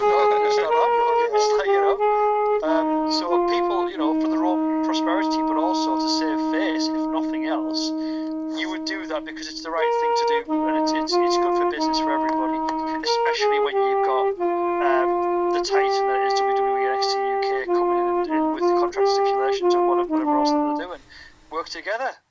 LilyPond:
\new Staff \with { instrumentName = "saxophone" } { \time 4/4 \tempo 4 = 92 gis'4 ais'4 gis'8 g'8 gis'4 | dis'4 f'4 dis'2~ | dis'1~ | dis'2. ais'4 |
dis'4 f'4 dis'2 | ais'8 gis'8 g'4 f'2 | g'2. f'4 | dis'8 f'8 g'4 f'8. dis'16 d'4 | }